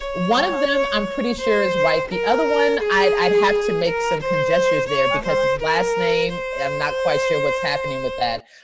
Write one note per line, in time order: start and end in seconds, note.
0.00 1.38 C#5
1.38 2.07 C5
2.11 2.79 A#4
2.79 3.84 G#4
3.85 4.20 A#4
4.21 4.86 C5
4.86 5.21 C#5
5.23 5.58 C5
5.59 6.29 A#4
6.29 8.38 C5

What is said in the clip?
One uh-huh. of them, I'm pretty sure, is white. The other one, I'd, I'd have to make some conjectures there because uh-huh. his last name, I'm not quite sure what's happening with that.